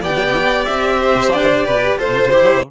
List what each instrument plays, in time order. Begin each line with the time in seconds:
0.00 cello B3, viola G4, violin D5 G5
0.65 cello C4, violin E5
1.00 violin C5
1.32 cello D4, violin D5
1.65 cello G4, violin B4
1.98 cello F4, viola A4, violin C5
2.31 cello E4, viola G4